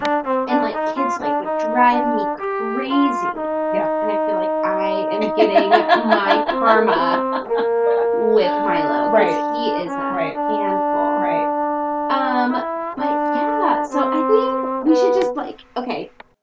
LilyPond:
\new Staff \with { instrumentName = "trombone" } { \time 4/4 \tempo 4 = 125 d'8 c'8 d'8 dis'8 f'8 d'8 dis'4 | d'4 g'4 f'4 dis'4~ | dis'1~ | dis'4 d'8 c'8 ais8 c'4 ais8~ |
ais4. d'2~ d'8~ | d'8 cis'4 d'2~ d'8~ | d'2 e'4 d'4~ | d'4 c'2 b4 | }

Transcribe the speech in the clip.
And like kids like would drive me crazy. Yeah. And I feel like I am getting my karma with Milo. Right. He is a Right. handful. Right. Um, but yeah, so I think we should just like okay,